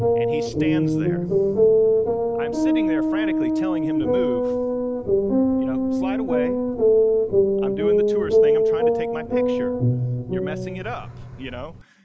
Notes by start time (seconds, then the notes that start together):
0.00 A#3
0.55 D#3
1.03 F3
1.29 G3
1.55 A3
2.05 A#3
2.52 D#4
4.04 B3
5.07 G3
5.29 C4
6.27 B3
6.78 A3
7.31 G3
7.77 G#3
8.29 A3
8.79 A#3
9.30 B3
9.80 B2
10.29 F#3